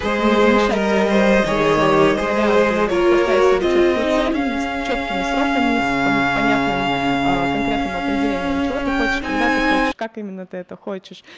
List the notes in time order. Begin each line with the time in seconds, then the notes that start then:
0.00 G#3 G#4 C5 D#5
0.70 G3 A#4
1.09 C5
1.44 D#3 G#4 C#5
1.80 G4
2.16 G#3 G#4 C5
2.87 A#3 F4 A#4 C#5
3.25 F#4
3.59 C4 F4 G#4 D#5
3.97 D#4
4.32 C#4 F5
5.80 C#3
7.78 C#4
8.86 G5
9.21 C4 D#4 G#5